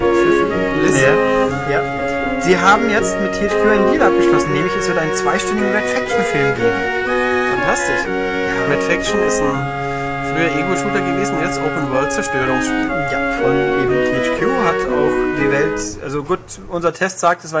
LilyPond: <<
  \new Staff \with { instrumentName = "trumpet" } { \time 4/4 \tempo 4 = 121 cis''4 dis''2 f''4~ | f''2 dis''2 | cis''2.~ cis''16 dis''8.~ | dis''16 f''4 fis''4 gis''4.~ gis''16~ |
gis''16 fis''4 dis''2 f''8.~ | f''1 | gis''4. fis''8 f''4 fis''4 | dis''4 cis''4 b'2 | }
  \new Staff \with { instrumentName = "viola" } { \time 4/4 f'4 ais'8 fis'8 gis'2~ | gis'4 ais'2 gis'8 fis'8 | f'4 ais'2~ ais'16 b'8.~ | b'4~ b'16 ais'4 dis''4 cis''8 b'16~ |
b'16 ais'2 gis'4.~ gis'16~ | gis'1~ | gis'2. fis'4~ | fis'8 b'8 ais'4 fis'4 gis'4 | }
  \new Staff \with { instrumentName = "cello" } { \time 4/4 cis'2 c'4 cis'4~ | cis'2. c'4 | cis'4 fis'2.~ | fis'16 gis'4 cis'8 fis'4. f'8.~ |
f'16 cis'2 c'4 cis'8.~ | cis'1~ | cis'4 dis'4 cis'2 | dis'8 e'8 fis'4 dis'2 | }
  \new Staff \with { instrumentName = "tuba" } { \time 4/4 ais8 gis8 fis8 dis8 gis4 cis4 | cis'8 c'8 ais8 gis8 fis4 gis4 | ais4 fis2~ fis16 b8.~ | b16 ais8 gis8 ais4 b4 cis'8.~ |
cis'16 fis2 gis4 cis8.~ | cis1 | cis'4 c'4 cis'4 ais4 | b4 fis4 b4 gis4 | }
>>